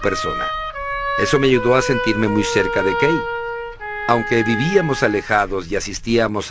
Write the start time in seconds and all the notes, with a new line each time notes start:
0.00 D#5
0.73 C#5
1.51 B4
2.25 A#4
3.79 G#4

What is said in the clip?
persona. Eso me ayudó a sentirme muy cerca de Kay. Aunque vivíamos alejados y asistíamos